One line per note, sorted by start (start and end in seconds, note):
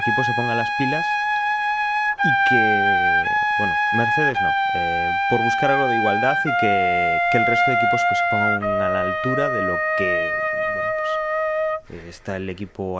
0.00 2.14 G#5
2.17 3.24 G5
3.24 4.31 G#5
4.34 6.46 G5
6.46 8.60 F5
8.61 11.82 D#5